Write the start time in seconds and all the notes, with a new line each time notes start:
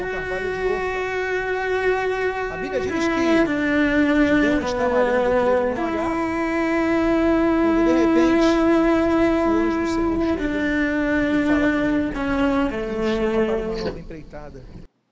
0.00 F#4
2.88 E4
3.46 D4
4.61 B3
5.76 E4
10.38 D4
12.14 C#4
12.70 A3